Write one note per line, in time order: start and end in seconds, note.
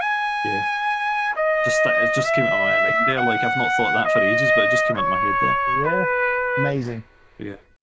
0.00 1.34 G#5
1.36 2.23 D#5
2.23 3.13 E5
3.16 4.04 F#5
4.04 4.94 D#5
4.95 5.85 C#5
5.85 6.74 B4